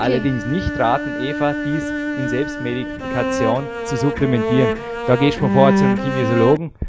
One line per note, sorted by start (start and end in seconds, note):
0.00 2.99 D4
2.99 3.56 C4
3.56 4.16 A#3
4.18 4.76 A3
4.76 5.36 A#3
5.39 5.97 G3
5.97 6.57 C4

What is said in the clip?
allerdings nicht raten, Eva, dies in Selbstmedikation zu supplementieren. Da gehst du mal vorher zu einem Kinesiologen.